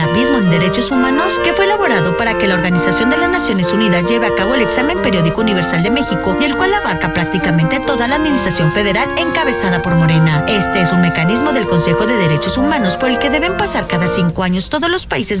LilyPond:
<<
  \new Staff \with { instrumentName = "clarinet" } { \time 4/4 \tempo 4 = 134 d''4 dis''4 f''8 dis''8 d''4 | c''2 ais'2 | c''4 d''2 dis''4 | f''2. g''4~ |
g''2 gis''2~ | gis''4 g''2 f''4~ | f''2 d''2~ | d''4 c''2 ais'4 | }
  \new Staff \with { instrumentName = "oboe" } { \time 4/4 ais'2 c''4. ais'8~ | ais'4 a'4 f'2 | a'4 ais'2. | a'4 ais'2.~ |
ais'4 c''2. | cis''2 c''8 ais'8 a'4~ | a'4 c''4 ais'2~ | ais'8 gis'8 g'4 f'8 dis'8 d'4 | }
  \new Staff \with { instrumentName = "clarinet" } { \time 4/4 f'4 g'4 f'4. g'16 gis'16 | g'4 f'8 dis'8 d'2 | f'2. g'4 | c'4 d'8 dis'8 f'8 d'8 dis'4~ |
dis'2 f'2~ | f'2 e'4 c'4~ | c'4 f'2. | ais2 a4 f4 | }
  \new Staff \with { instrumentName = "bassoon" } { \time 4/4 ais4 g4 a4 ais4 | dis4 f4 ais,2 | f4 ais4 a4 g4 | f4 ais8 c'8 d'8 ais8 dis'4~ |
dis'8 d'8 c'8 ais8 gis8 g8 f8 gis8 | cis'8 c'8 ais4 c'4 f4~ | f4 a4 ais4. gis8 | g8 f8 dis4 f4 ais,4 | }
>>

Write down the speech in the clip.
abismo en derechos humanos, que fue elaborado para que la Organización de las Naciones Unidas lleve a cabo el examen periódico universal de México y el cual abarca prácticamente toda la administración federal encabezada por Morena. Este es un mecanismo del Consejo de Derechos Humanos por el que deben pasar cada cinco años todos los países